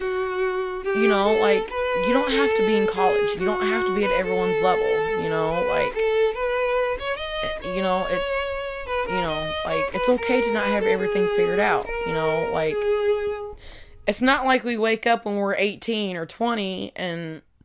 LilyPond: \new Staff \with { instrumentName = "violin" } { \time 4/4 \tempo 4 = 142 fis'2 g'4 a'4 | b'4. a'4. gis'4 | fis'4. b'8 a'2~ | a'4 b'4 a'4 b'4~ |
b'8 cis''8 dis''4 cis''2~ | cis''4 b'8 ais'8 dis''4 cis''8 b'8 | ais'4 b'8 a'8 gis'2 | ais'2 gis'2 | }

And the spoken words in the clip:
you know, like you don't have to be in college. You don't have to be at everyone's level, you know, like eh, you know, it's you know, like it's okay to not have everything figured out, you know, like it's not like we wake up when we're 18 or 20 and